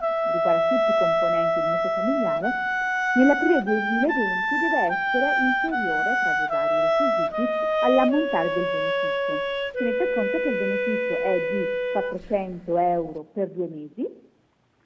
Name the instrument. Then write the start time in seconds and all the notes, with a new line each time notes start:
clarinet
0.00 E5
2.41 F#5
3.64 G5
4.08 A5
4.88 G5
5.70 F#5
6.49 E5
7.30 D#5
8.10 C#5
9.74 B4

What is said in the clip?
riguarda tutti i componenti del nucleo familiare, nell'aprile 2020 deve essere inferiore, tra i vari requisiti, all'ammontare del beneficio. Tenete conto che il beneficio è di 400 euro per due mesi,